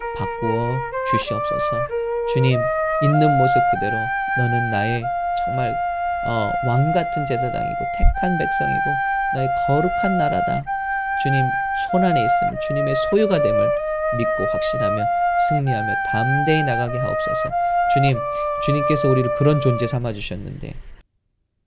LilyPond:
\new Staff \with { instrumentName = "flute" } { \time 4/4 \tempo 4 = 96 ais'4. c''8 d''4 ais'4 | dis''4 f''4 g''2 | f''1~ | f''4 g''2 f''4~ |
f''4 g''2 f''4 | dis''4 d''4 dis''2 | f''4 g''2 dis''4 | f''4 d''2. | }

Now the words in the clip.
바꾸어 주시옵소서. 주님 있는 모습 그대로 너는 나의 정말 어, 왕 같은 제사장이고 택한 백성이고 나의 거룩한 나라다. 주님 손 안에 있음을 주님의 소유가 됨을 믿고 확신하며 승리하며 담대히 나가게 하옵소서. 주님, 주님께서 우리를 그런 존재 삼아 주셨는데